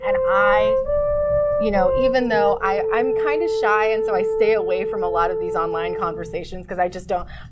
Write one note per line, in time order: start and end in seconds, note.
0.00 0.85 C5
0.85 1.72 D5
1.73 2.17 C5
2.18 2.60 A#4
2.60 6.49 A4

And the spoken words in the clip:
And i you know even though i i'm kind of shy and so i stay away from a lot of these online conversations because i just don't